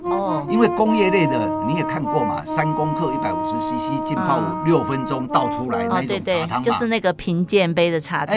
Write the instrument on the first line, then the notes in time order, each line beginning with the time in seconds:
saxophone
0.00 F4
0.22 D#4
0.42 F4
0.81 D#4
2.00 D4
2.42 D#4
5.25 D4
5.64 A#3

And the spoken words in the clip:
哦，因为工业类的你也看过嘛，三公克一百五十 CC 浸泡六分钟倒出来那种茶汤嘛，就是那个评鉴杯的茶汤。